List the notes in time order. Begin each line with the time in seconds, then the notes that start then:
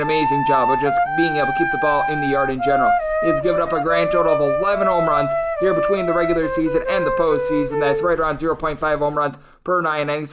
0.00 A5
0.85 F5
1.05 G5
2.58 F5
2.98 D#5
3.42 D5
3.64 D#5
3.74 F5
3.86 D5
4.72 E5
5.56 D5
5.96 E5
6.41 C5
6.64 B4
6.84 C5
7.28 B4
7.69 A4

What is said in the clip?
amazing job of just being able to keep the ball in the yard in general. He has given up a grand grand total of 11 home runs here between the regular season and the postseason. That's right around 0.5 home runs per nine innings.